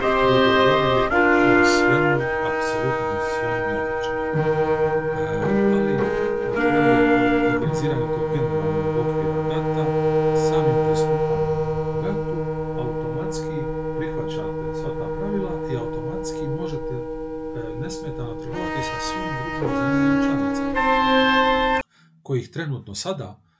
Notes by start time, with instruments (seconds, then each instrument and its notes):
0.00 double bass C4, clarinet G4, oboe C5, trumpet D#5
1.10 double bass D4, clarinet F4, oboe A#4, trumpet F5
2.18 double bass D#4, clarinet D#4, trumpet G5
4.33 double bass D#3
5.45 double bass G3
6.01 double bass G#3
6.54 double bass A#3, clarinet D4, trumpet F5
7.61 double bass D#3, clarinet D#4, trumpet G5
18.53 double bass D#4
19.65 double bass C#4
20.73 double bass C4, oboe C5, trumpet A5